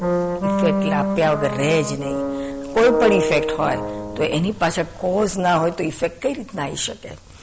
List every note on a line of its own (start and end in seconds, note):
0.00 0.40 F3
0.40 1.19 G3
1.19 1.97 G#3
1.97 2.77 C#3
2.80 3.59 D#3
3.59 4.39 G#2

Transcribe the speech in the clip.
ઇફેક્ટ આપ્યા વગર રહે જ નહીં. કોઈ પણ ઇફેક્ટ હોય તો એની પાછળ કોઝ ના હોય તો ઇફેક્ટ કઈ રીતના આવી શકે?